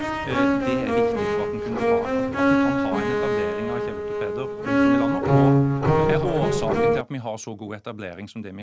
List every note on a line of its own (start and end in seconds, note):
0.00 0.29 D#4
0.33 0.60 C#4
0.60 0.86 C4
0.86 1.15 A#3
1.15 1.73 G#3
1.79 2.04 A#3
2.04 2.33 C4
2.33 2.91 C#4
2.92 4.65 G#3
4.65 5.23 C#4
5.26 5.84 C#3
5.86 6.40 D#3
6.40 6.69 G#3
6.74 7.01 A#3